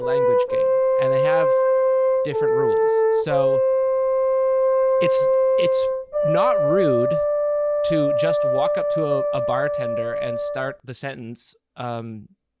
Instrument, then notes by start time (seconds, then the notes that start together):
horn
0.00 B4
0.48 C5
2.31 A4
3.28 C5
6.12 D5